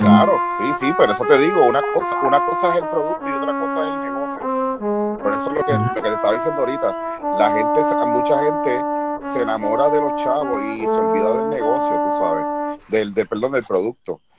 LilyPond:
\new Staff \with { instrumentName = "trombone" } { \time 4/4 \tempo 4 = 150 f'2 fis'4 gis'4~ | gis'4 f'2 dis'4 | cis'2. c'4 | gis4 cis'4 fis'4 e'4~ |
e'2 d'2~ | d'2. cis'4 | d'2 cis'4 a4~ | a4 d'2. | }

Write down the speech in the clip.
claro, sí, sí, pero eso te digo, una cosa, una cosa es el producto y otra cosa es el negocio. Por eso es lo que, lo que te estaba diciendo ahorita. La gente, mucha gente se enamora de los chavos y se olvida del negocio, tú sabes, del, del perdón, del producto.